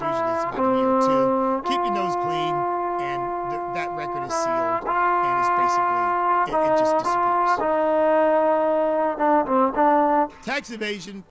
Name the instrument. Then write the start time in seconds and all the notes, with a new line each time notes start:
trombone
0.00 E4
0.56 C4
1.63 F4
4.29 E4
4.86 F4
6.51 D#4
7.04 F4
7.60 D#4
9.18 D4
9.45 C4
9.75 D4